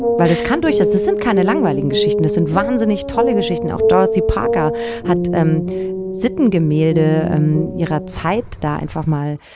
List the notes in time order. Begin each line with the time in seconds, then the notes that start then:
0.00 A#3
0.65 G#3
1.27 G3
1.88 G#3
2.52 C#4
3.14 A#3
3.76 A3
4.40 A#3
5.03 F3
5.66 F#3
6.89 F3
7.52 F#3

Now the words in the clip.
Weil das kann durchaus, das sind keine langweiligen Geschichten, das sind wahnsinnig tolle Geschichten. Auch Dorothy Parker hat ähm, Sittengemälde ähm, ihrer Zeit da einfach mal